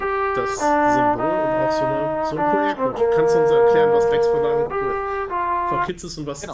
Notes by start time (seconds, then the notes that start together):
0.00 G4
0.60 D4
1.17 D#4
2.36 D4
2.76 C4
2.96 A#3
4.70 G4
5.29 F4